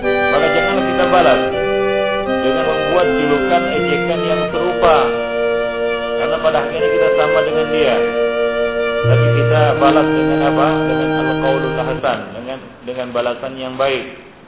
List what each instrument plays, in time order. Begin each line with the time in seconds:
0.00 tuba B3, saxophone G4, clarinet D5, violin G5
0.38 violin F5
0.72 tuba C4, clarinet C5, violin D#5
1.51 tuba G3, clarinet B4, violin D5
2.24 tuba C4, clarinet C5, violin D#5
2.62 tuba A#3
2.99 tuba A3, saxophone C4, violin F5
3.36 tuba G3
3.74 tuba F3, saxophone F4, clarinet A#4
4.12 clarinet A4, violin D#5
4.48 tuba A#3, clarinet A#4, violin D5
6.76 tuba A3, violin C5, clarinet C5
7.47 tuba A#3, clarinet A#4, violin D5
9.03 tuba A#2
9.72 tuba D#3, saxophone D#4, violin G5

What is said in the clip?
maka janganlah kita balas dengan membuat julukan ejekan yang serupa. Karena pada akhirnya kita sama dengan dia. Tapi kita balas dengan apa? Dengan al-qaulul hasan, dengan dengan balasan yang baik,